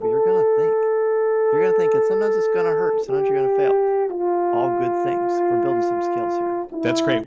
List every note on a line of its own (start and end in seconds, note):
0.00 3.08 A4
3.08 4.09 G4
4.09 6.68 F4
6.71 7.23 E4